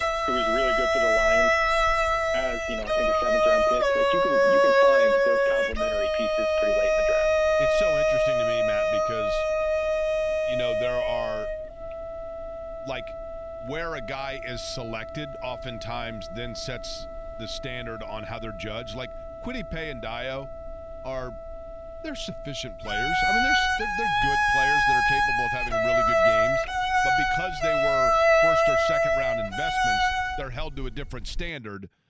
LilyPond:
\new Staff \with { instrumentName = "violin" } { \time 4/4 \tempo 4 = 63 e''2. dis''4 | cis''2 dis''2~ | dis''1~ | dis''16 e''2.~ e''8.~ |
e''1~ | e''1 | fis''4 gis''2 e''4 | fis''4 e''2 fis''4 | }